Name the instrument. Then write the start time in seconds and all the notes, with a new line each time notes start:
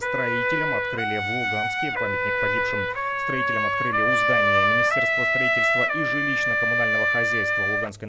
trumpet
0.00 B4
0.97 F#5
1.95 B4
2.94 C#5
3.92 D5
4.90 E5
5.88 D5